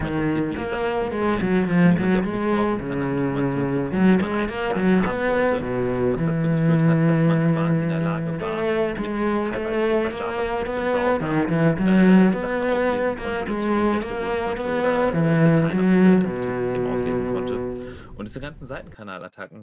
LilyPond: \new Staff \with { instrumentName = "cello" } { \time 4/4 \tempo 4 = 107 dis4 ais4 gis8 fis8 f8 fis8 | gis4 cis2 fis8 gis8 | ais8 fis8 b4 b,4 e4~ | e2. a4 |
gis4 a4 ais4 b4 | dis8 e8 fis4 b4. ais8 | gis4 ais4 b4 e4 | fis4 b,2. | }